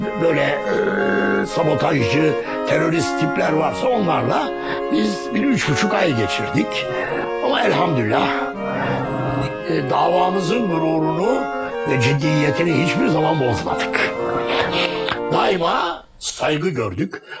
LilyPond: <<
  \new Staff \with { instrumentName = "clarinet" } { \time 4/4 \tempo 4 = 123 dis''2 f''4 dis''4 | cis''4 dis''4 f''4 dis''4~ | dis''4 cis''2~ cis''8 fis''8~ | fis''8 f''4 dis''4 cis''4 dis''8~ |
dis''8 f''4 dis''8 cis''8 c''4.~ | c''8 cis''2 dis''8 f''4 | g''4 gis''4 f''4 g''4 | f''8 dis''8 d''4 c''4 ais'4 | }
  \new Staff \with { instrumentName = "violin" } { \time 4/4 c''2 cis''4 c''4 | ais'4 gis'8 fis'8 f'4 ais'4 | gis'2.~ gis'8 cis''8~ | cis''4. c''4 ais'4 gis'8~ |
gis'4. ais'4 gis'4.~ | gis'2. cis''4~ | cis''4 c''4 ais'2 | c''4. ais'4 a'8 f'4 | }
  \new Staff \with { instrumentName = "saxophone" } { \time 4/4 gis'1 | f'4 dis'4 cis'2 | c'4 f'2~ f'8 fis'8~ | fis'8 gis'4. fis'8 f'4 dis'8~ |
dis'8 cis'8 c'8 ais4 dis'4~ dis'16 f'16 | fis'8 f'2 fis'8 gis'4 | ais'4 dis'4 f'4 dis'8 d'8 | c'4 f'4 dis'4 d'4 | }
  \new Staff \with { instrumentName = "bassoon" } { \time 4/4 gis2 cis'4 gis4 | ais4 c'4 cis'4 fis4 | gis4 cis2~ cis8 a8~ | a8 gis2 ais4 c'8~ |
c'8 cis'4 g4 gis4.~ | gis8 cis2~ cis8 cis'8 c'8 | ais4 c'4 d'4 dis'4 | a4 ais4 f4 ais,4 | }
>>